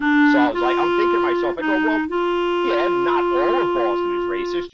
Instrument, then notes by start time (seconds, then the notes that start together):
clarinet
0.00 D4
0.51 F4
1.58 D#4
2.08 F4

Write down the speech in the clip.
So I was like, I'm thinking to myself, I go, well, yeah, not all of Boston is racist.